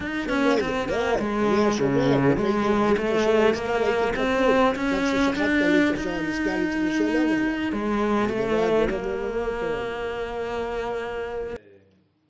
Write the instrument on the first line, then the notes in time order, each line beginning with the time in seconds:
cello
0.00 D#4
0.28 C#4
0.60 C4
0.88 A#3
1.18 G#3
1.78 C#3
2.36 G#3
2.97 A3
3.54 A#3
4.16 C4
4.75 C#4
5.35 D4
5.96 D#4
7.72 G#3
8.29 A3
8.90 A#3